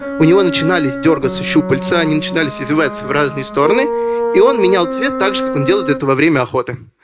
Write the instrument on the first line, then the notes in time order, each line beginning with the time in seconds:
bassoon
0.00 C#4
1.21 F#3
2.39 G#3
3.60 A#3
4.79 C4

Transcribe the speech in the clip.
у него начинались дергаться щупальца, они начинались извиваться в разные стороны, и он менял цвет так же, как он делает это во время охоты.